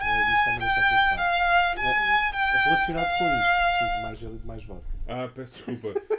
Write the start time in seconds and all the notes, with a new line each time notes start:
0.00 G#5
0.60 G5
1.17 F5
1.76 G#5
2.32 G5
2.97 F5